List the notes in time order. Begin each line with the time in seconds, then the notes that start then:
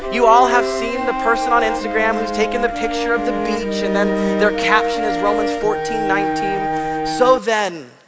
0.00 C4 G4 C5 E5
0.92 D#4 G5
1.35 A#3
1.79 G#3 F5
2.69 A#3 D4 A#4
3.16 G#3
3.61 G3 D#4 D#5
4.49 A#3 F5
4.93 D4
5.61 D#3 D#4 G5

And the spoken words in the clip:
You all have seen the person on Instagram who's taken the picture of the beach, and then their caption is Romans 14 19. So then,